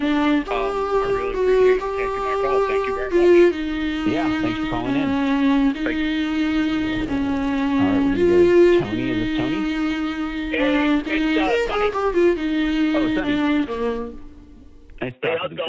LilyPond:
\new Staff \with { instrumentName = "viola" } { \time 4/4 \tempo 4 = 136 d'4 g'2 fis'4 | g'2. f'4 | dis'2. cis'4~ | cis'4 dis'2. |
cis'2~ cis'8 f'4. | dis'1 | d'4 dis'4 ais'8 gis'8 g'8 f'8 | dis'2 d'4 ais4 | }